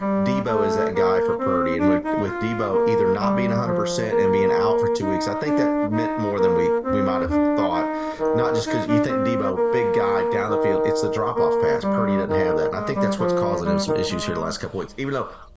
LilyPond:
\new Staff \with { instrumentName = "bassoon" } { \time 4/4 \tempo 4 = 132 g4 a4 ais4 c'4 | d'8 dis'8 f'4 ais4 g4 | f4 ais2 dis'4 | d'4 dis'4 ais4 c'4 |
d'4 dis'4 dis4 dis'8 d'8 | c'4 ais2 dis4~ | dis4 ais4 g4 dis4 | gis8 g8 f4 g8 dis8 gis4 | }